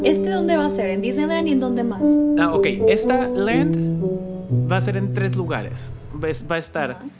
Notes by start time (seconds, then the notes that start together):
0.00 G3
1.99 D4
2.53 G3
2.79 A3
3.02 B3
3.50 E3
3.99 F#3
4.49 B2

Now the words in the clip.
¿Este dónde va a ser? ¿En Disneyland y en dónde más? Ah, ok. Esta land va a ser en tres lugares. Va a estar.